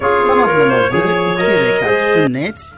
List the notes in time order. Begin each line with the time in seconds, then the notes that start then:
0.00 C#4 F4 G#4 C#5
0.23 C4
0.46 A#3 A#4
0.69 C5
0.89 F3 G#4 C#5
1.36 F#3 A#4 D#5
1.83 G#3 G#4 C5